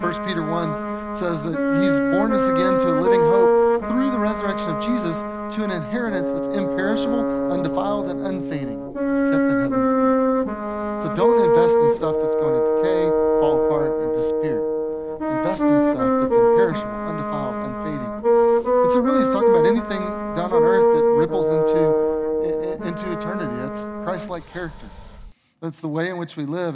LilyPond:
\new Staff \with { instrumentName = "bassoon" } { \time 4/4 \tempo 4 = 79 gis2 cis'4 c'4 | ais4 gis2. | cis2.~ cis8. cis'16~ | cis'8. c'4 gis4 ais4 dis16~ |
dis1 | dis'8 d'8 c'8 ais8 gis2 | ais8 b8 c'8 ais8 gis4 ais4 | dis2 gis2 | }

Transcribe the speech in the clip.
1 Peter 1 says that He's born us again to a living hope through the resurrection of Jesus to an inheritance that's imperishable, undefiled, and unfading, kept in heaven for you. So don't invest in stuff that's going to decay, fall apart, and disappear. Invest in stuff that's imperishable, undefiled, unfading. And so, really, he's talking about anything done on earth that ripples into, into eternity. That's Christ like character. That's the way in which we live.